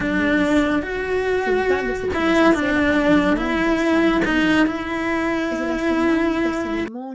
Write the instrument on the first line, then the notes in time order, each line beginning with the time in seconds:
cello
0.00 D4
0.82 F#4
2.14 E4
2.54 D4
3.36 E4
4.24 D#4
4.66 E4